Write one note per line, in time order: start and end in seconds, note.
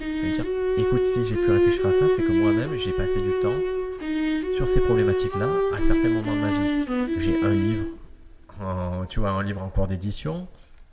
0.00 0.42 D#4
0.42 1.31 F#4
1.34 1.77 F4
1.77 2.18 F#4
2.18 2.62 E4
2.65 3.99 F#4
4.00 4.42 D#4
4.42 5.30 F#4
5.30 5.75 G4
5.78 6.22 E4
6.24 6.87 D4
6.87 7.07 B3
7.07 7.96 E4